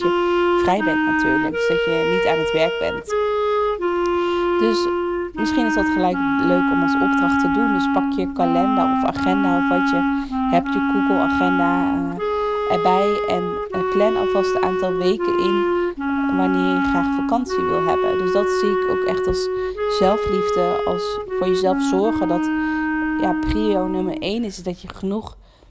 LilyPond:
\new Staff \with { instrumentName = "clarinet" } { \time 4/4 \tempo 4 = 79 f'4 dis'4 ais'2 | gis'4 f'2 dis'4 | cis'2. c'4 | cis'4. c'8 cis'2 |
gis'2 fis'2 | f'4 cis'2 fis'4~ | fis'2 gis'2 | fis'8 cis'8 dis'2. | }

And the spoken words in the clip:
je vrij bent natuurlijk. Dus dat je niet aan het werk bent. Dus misschien is dat gelijk leuk om als opdracht te doen. Dus pak je kalender of agenda of wat je hebt, je Google agenda eh, erbij. En eh, plan alvast een aantal weken in wanneer je graag vakantie wil hebben. Dus dat zie ik ook echt als zelfliefde, als voor jezelf zorgen dat ja, prio nummer één is, dat je genoeg